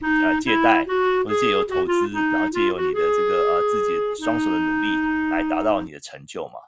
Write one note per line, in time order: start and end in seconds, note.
0.01 0.43 D#4
0.43 0.85 E4
0.85 1.25 F#4
1.25 1.67 G#4
1.68 1.86 F#4
1.86 2.07 F4
2.12 2.52 D#4
2.52 2.73 F4
2.74 2.93 F#4
2.93 4.18 G#4
4.18 5.86 D#4